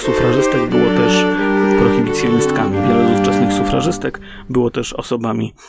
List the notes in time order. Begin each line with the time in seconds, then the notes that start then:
0.00 D#4 F#4 A4 C5
0.36 G4
0.67 F#3 D4 A4 D5
1.36 G3 G4 A#4
2.04 D3 F#4 A4
2.42 C4
2.70 G2 A#3 D4 G4